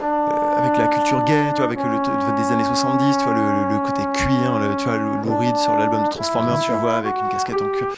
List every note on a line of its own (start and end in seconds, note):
0.00 1.73 D4
1.73 5.26 C#4
5.27 6.16 D4
6.16 7.04 E4
7.04 7.48 F#4
7.51 7.95 G4